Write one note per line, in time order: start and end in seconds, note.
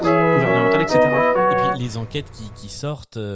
0.00 0.44 E3
0.00 0.46 G#4
0.00 0.21 C#5
0.00 0.90 E5
0.21 0.43 B4
0.44 0.88 F#3
0.44 0.88 C#4
0.44 0.90 A#4
0.88 1.35 B3
0.88 1.10 D#4
0.88 1.79 B4
0.88 1.34 D#5
1.14 1.34 E4
1.34 1.79 F#3
1.34 1.79 F#4
1.34 1.79 C#5